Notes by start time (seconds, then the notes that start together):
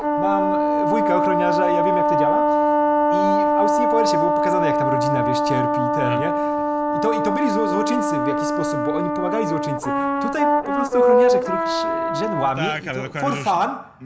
0.00 D4
9.84 C#4
10.36 D4
10.64 C#4
10.90 B3
11.45 E4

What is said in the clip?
mam e, wujka ochroniarza, ja wiem jak to działa. I w Austinie Powersie było pokazane, jak tam rodzina, wiesz, cierpi i ten, Tak. nie? I to, I to byli zło, złoczyńcy w jakiś sposób, bo oni pomagali złoczyńcy. Tutaj po prostu ochroniarze, których Jen łamie Tak, ale dokładnie for fun.